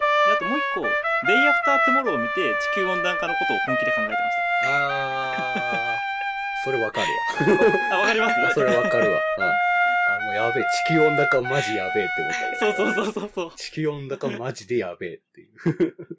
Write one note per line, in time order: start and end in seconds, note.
0.00 0.40 D5
0.40 0.81 C#5
0.83 1.03 D5
1.03 1.23 E5
1.24 1.62 F5
1.62 2.03 E5
2.05 3.27 D5
3.27 3.67 G5
3.67 4.08 D#5
4.10 4.88 F5
4.88 6.92 G5
6.93 7.34 A#5
7.35 8.16 G#5
8.17 8.58 F5
8.58 9.39 D#5
9.39 10.19 F5
10.19 10.59 F#5
10.59 11.41 F5
11.43 13.06 F#5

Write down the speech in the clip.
で、あともう一個、デイアフタートゥモローを見て地球温暖化のことを本気で考えてました。あー、それわかるわ。あ、わかります？それわかるわ。うん。あ、もうやべえ、地球温暖化マジやべえって思ったそうそうそうそうそう。地球温暖化マジでやべえっていう。